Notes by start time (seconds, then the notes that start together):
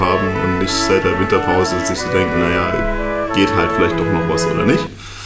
0.00 A3 A4 C#5 E5
0.33 B3 B4
0.65 C#4 E4 A4
0.96 A3 C#4
1.30 D4 F#5
1.61 C#4 E4 E5
1.95 B3 F#4 B4 D5
2.28 A3
2.62 G#3 E4 E5
2.97 D5
3.27 A3 A4 C#5
3.89 E3 G#4 B4